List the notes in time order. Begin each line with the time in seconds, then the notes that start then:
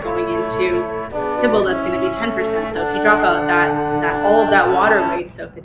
0.00 A3 E4 A4 C#5
1.10 B3 D4 G#4 D5
1.36 F#4
1.63 C#4 E4 E5
2.20 A3 A4
2.74 D4 F#5
3.28 D3
4.14 D4
4.36 G5
4.65 C#4 E4 A5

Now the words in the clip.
going into a kibble that's going to be ten percent. So if you drop out that that all of that water weight, so if it